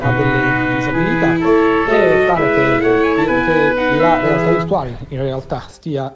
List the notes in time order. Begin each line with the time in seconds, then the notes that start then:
0.00 B2 D#4 F#4 B4
0.92 E3 E4 G#4
1.39 A3 A4 C#5
1.85 G#3 F#4 D#5
2.11 F#3
2.34 G#3 E4 B4 E5
2.80 A3 C#5 F#5
3.03 G#5
3.17 A5
3.26 B3 B4 G#5
3.76 D#4 F#5
3.99 E5
4.21 E3 G#4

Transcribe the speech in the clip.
ha delle disabilità e pare che, che la realtà virtuale in realtà stia